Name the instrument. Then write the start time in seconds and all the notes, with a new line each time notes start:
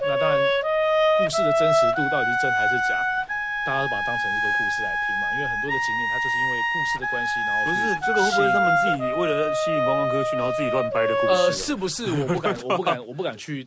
clarinet
0.00 C#5
0.63 D#5
1.32 E5
1.94 F#5
3.28 G#5
5.67 A#5
7.00 G#5
8.00 F#5
8.31 F5
8.98 D#5
10.91 C#5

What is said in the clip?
那当然，故事的真实度到底是真还是假？大家都把它当成一个故事来听嘛，因为很多的景点它就是因为故事的关系，然后不是这个会不会他们自己为了吸引观光客去，然后自己乱掰的故事、啊？呃，是不是？我不敢，我不敢，我不敢去。